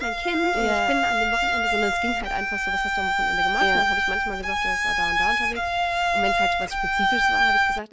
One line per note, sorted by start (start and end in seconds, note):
0.00 2.22 F5
2.25 4.42 G5
4.42 5.54 G#5
5.56 6.67 F5
6.70 7.79 G5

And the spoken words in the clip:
mein Kind und ja. ich bin an dem Wochenende, sondern es ging halt einfach so, was hast du am Wochenende gemacht? Ja. Und dann habe ich manchmal gesagt, ja, ich war da und da unterwegs. Und wenn es halt was Spezifisches war, habe ich gesagt,